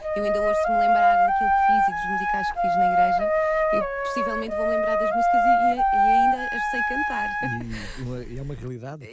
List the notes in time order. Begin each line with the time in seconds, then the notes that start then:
0.00 D#5
0.64 F5
1.27 G5
1.89 G#5
2.55 F5
3.19 D#5
3.80 C#5
4.47 D#5
5.11 F5
5.76 G5
6.35 G#5